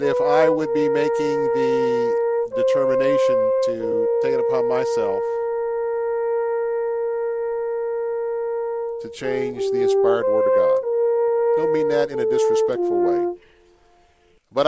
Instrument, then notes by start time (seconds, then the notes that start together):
horn
0.00 B4
0.59 A#4
2.51 C5
3.79 A#4
9.21 G#4
9.55 G4
10.19 C5
10.83 A#4
12.11 A4
12.73 F4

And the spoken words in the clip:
if I would be making the determination to take it upon myself to change the inspired word of God. Don't mean that in a disrespectful way. But